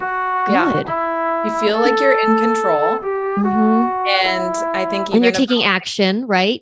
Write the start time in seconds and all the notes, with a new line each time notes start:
0.00 F#4
0.86 E4
1.73 A4
3.02 G4
3.44 F#4
4.24 E4